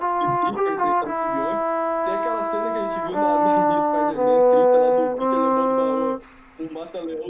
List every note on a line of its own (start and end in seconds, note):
0.00 0.52 F4
0.56 0.78 G4
0.78 1.04 F4
1.04 3.11 E4
3.12 4.14 D4
4.14 5.17 B3
5.17 6.20 C4